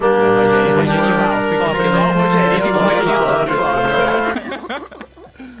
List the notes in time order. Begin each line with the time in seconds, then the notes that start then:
0.00 G3 A#3 D4 G4
0.85 D4 G4 A#4
1.28 A#4
1.72 F3 F4 C5
2.17 A4
2.59 A#3 A#4 D5
3.05 G4 E5
3.47 A3 F4 C5 F5
3.91 E4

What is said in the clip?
Mas Rogerinho, O Rogerinho é normal. Fica, fica igual né? o Rogerinho, É, igual o Rogerinho sóbrio. né?